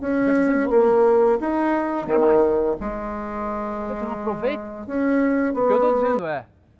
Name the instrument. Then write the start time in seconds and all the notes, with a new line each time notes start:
bassoon
0.00 C#4
0.69 A#3
1.40 D#4
2.06 D#3
2.80 G#3
4.87 C#4
5.53 B3